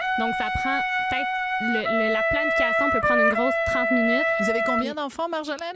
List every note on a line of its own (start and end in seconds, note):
0.00 1.82 F#5
1.84 3.02 E5
3.02 3.32 D5
3.34 4.85 E5